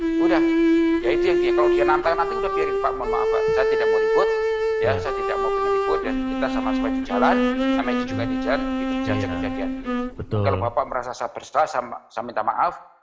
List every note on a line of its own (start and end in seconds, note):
0.00 1.01 E4
1.01 2.02 F4
2.04 3.03 G4
3.03 5.04 A4
5.05 6.03 G4
6.03 7.04 C4
7.10 7.56 B3
7.56 7.81 C4
7.83 8.06 B3
8.06 9.83 C4
9.85 10.10 B3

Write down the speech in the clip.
Udah, ya itu yang dia. Kalau dia nantang nanti udah biarin Pak, mohon maaf Pak, saya tidak mau ribut, ya, ya. saya tidak mau pengen ribut dan kita sama-sama di jalan, namanya itu juga hmm. di jalan, itu bisa ya. kejadian. Betul. Kalau bapak merasa saya bersalah, saya, saya minta maaf,